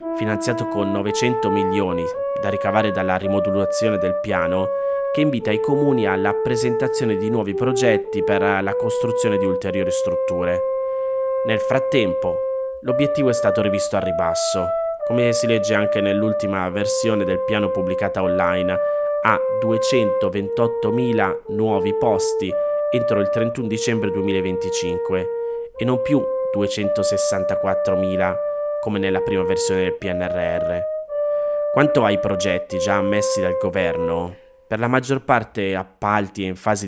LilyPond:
\new Staff \with { instrumentName = "horn" } { \time 4/4 \tempo 4 = 56 e'4 a'8. b'16 cis''4 d''4 | cis''4 a'2 g'8 a'8 | b'4 c''2. | d''4 e''4 d''4. c''8~ |
c''4 d''4 c''4 ais'4 | a'4 d''4 ais'2 | c''4 d''2 ais'4 | dis''4 d''4. c''4 b'8 | }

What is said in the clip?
finanziato con 900 milioni da ricavare dalla rimodulazione del piano che invita i comuni alla presentazione di nuovi progetti per la costruzione di ulteriori strutture. Nel frattempo, l'obiettivo è stato rivisto al ribasso come si legge anche nell'ultima versione del piano pubblicata online, a 228.000 nuovi posti entro il 31 dicembre 2025 e non più 264.000 come nella prima versione del PNRR. Quanto ai progetti già ammessi dal governo, per la maggior parte appalti e in fase